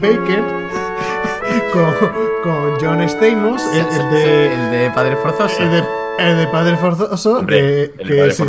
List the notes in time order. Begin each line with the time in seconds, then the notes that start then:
0.00 F3 C#4 G#4 C#5
0.69 F#3 F#4 A4
1.07 D5
1.39 G#3 E4 B4 E5
1.76 D5
2.12 A3 A4 C#5
2.82 D4 F#5
3.15 E4
3.53 D#4 F#4 B4 A5
4.22 E4 G#5
4.92 A3 C#5 A5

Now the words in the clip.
Baker con, con John Stamos, el, el de, El de Padre Forzoso. el de, el de Padre Forzoso, Hombre, que, Padre se Forzoso.